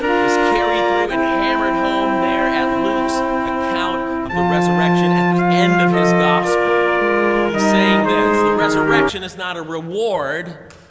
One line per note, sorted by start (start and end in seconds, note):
0.00 0.54 D4
0.00 1.07 F4
0.00 0.54 A#4
0.00 1.08 A#5
0.55 1.09 A#3
0.55 1.08 D5
1.07 4.30 C4
1.07 4.28 E4
1.07 5.89 C5
1.07 4.28 G5
4.28 6.46 F3
4.28 7.51 F4
4.28 5.35 A5
5.37 5.91 F5
5.89 6.42 A4
5.89 6.42 D#5
6.42 6.99 A#3
6.42 8.04 A#4
6.42 7.49 D5
6.99 7.53 G#3
7.53 8.04 G3
7.53 8.86 D#4
7.53 8.04 D#5
8.04 8.58 G#3
8.04 8.84 G#4
8.04 8.58 C5
8.60 9.09 D#3
8.60 9.09 A#4
8.84 9.09 C#4
8.84 9.09 G4